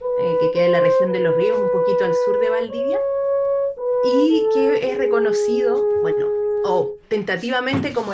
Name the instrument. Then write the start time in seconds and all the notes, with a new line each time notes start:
horn
0.00 B4
0.54 C5
1.07 B4
2.68 C#5
3.76 B4
4.29 A4
4.84 G#4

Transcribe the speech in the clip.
eh, que queda en la región de Los Ríos, un poquito al sur de Valdivia, y que es reconocido, bueno, o tentativamente como